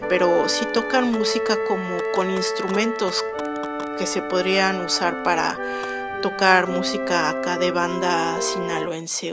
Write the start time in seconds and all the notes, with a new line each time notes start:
0.00 B3 D4 A4 D5
0.56 G#4
1.10 A3 A4 C#5 E5
3.31 D4 D5 F#5
5.01 C4
5.54 B3 G4 G5
6.12 G3
6.64 C4 C5 E5
7.78 E4 G4 C5
8.33 A#3